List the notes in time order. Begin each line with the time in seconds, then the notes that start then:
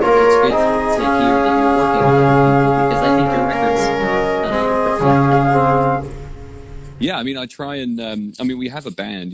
0.00 A#3 F4 A#4 C#5
0.49 C4 D#4 G#4 D#5
0.98 C#4 F5
2.00 C#3
3.01 C#4
3.26 C4
3.50 A#3 A#4
3.77 G#3
4.00 F#3 D#5
4.49 G#3 C4 G#4
5.00 C#3 C#4 F5
5.51 C4